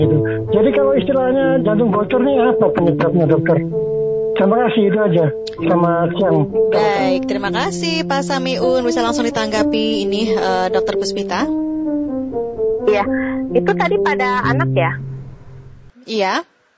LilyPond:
\new Staff \with { instrumentName = "tuba" } { \time 4/4 \tempo 4 = 129 a,4 a8 gis8 fis4 e4 | fis8 gis8 a4 d4 e4 | a1 | e4 f8 g8 a4 c'4 |
f2~ f8 f'8 e'8 d'8 | cis'8 d'4 g8 a8 ais8 a8 g8~ | g8 dis'4 d'8 c'8 ais8 a8 b8 | c'4 f4 g4 c4 | }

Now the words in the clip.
gitu. Jadi kalau istilahnya jantung bocor ini apa penyebabnya dokter? Terima kasih itu aja. Selamat siang. Baik, terima kasih Pak Samiun. Bisa langsung ditanggapi ini uh, Dokter Puspita. Iya, itu tadi pada anak ya? Iya,